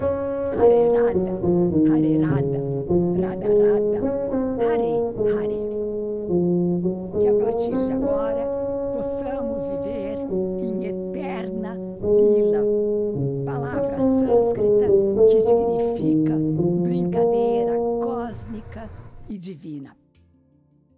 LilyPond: \new Staff \with { instrumentName = "tuba" } { \time 4/4 \tempo 4 = 105 cis'4 ais4 fis8 f8 dis4 | cis4 f8 fis8 gis4 cis'8 c'8 | ais4 gis2 f4 | fis8 gis8 ais8 c'8 cis'2~ |
cis'2 fis2~ | fis4 gis2 cis4 | cis'8 c'8 ais8 gis8 g8 a8 ais4 | dis4 f4 ais2 | }